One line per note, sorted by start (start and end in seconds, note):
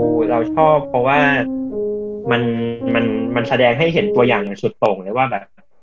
0.00 0.56 D#4
0.59 1.14 C#4
1.14 1.70 C4
1.70 2.24 G#3
2.24 2.80 A#3
2.80 3.35 C4
3.35 3.91 C#4
3.95 4.47 G#3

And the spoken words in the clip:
เราชอบเพราะว่ามันมันมันแสดงให้เห็นตัวอย่างอย่างสุดโต่งเลยว่าแบบ